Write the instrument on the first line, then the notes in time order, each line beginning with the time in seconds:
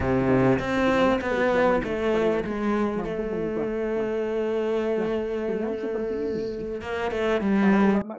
cello
0.00 C3
0.59 C4
1.21 B3
1.83 A3
2.44 G#3
3.04 A3
6.81 A#3
7.11 A3
7.40 G3